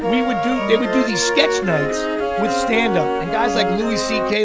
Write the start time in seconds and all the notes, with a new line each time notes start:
0.00 A#3 A#4 C#5 F5
0.27 G#3
0.55 G3 D#5
0.81 A3 F4 C5
1.07 A#3 A#4 C#5
1.37 F#4
1.63 C4 F4 G#4 D#5
1.92 D#4
2.19 C#4 F5
2.45 C4
2.69 A#3 C#4 F#4 F#5
3.24 G#3 G#4 F5
3.52 F#3
3.80 G#3 C4 D#5
4.08 F#4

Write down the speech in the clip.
we would do they would do these sketch nights with stand up and guys like Louis C.K.